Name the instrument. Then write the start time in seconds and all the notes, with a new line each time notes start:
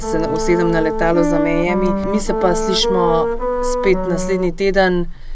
bassoon
0.01 A3
1.12 D4
1.66 G3
2.26 A3
2.80 A#3
3.38 B3
3.91 F#3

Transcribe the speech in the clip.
se usedem na letalo za Miami. Mi se pa slišmo spet naslednji teden